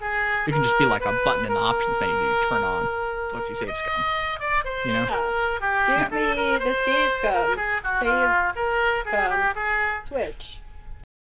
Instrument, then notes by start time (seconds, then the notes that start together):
oboe
0.00 G#4
0.51 A#4
1.00 B4
1.48 A#4
3.66 D#5
4.39 D5
4.64 C5
5.11 A#4
5.60 G4
6.11 A4
6.36 A#4
6.59 C5
7.33 A#4
7.56 G#4
7.83 F#4
8.04 F4
8.55 A#4
9.05 G#4
9.29 G4
9.55 G#4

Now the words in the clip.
It can just be like a button in the options menu that you turn on that lets you save scum. You know? Yeah. Give yeah. me the save scum. Save scum. Switch.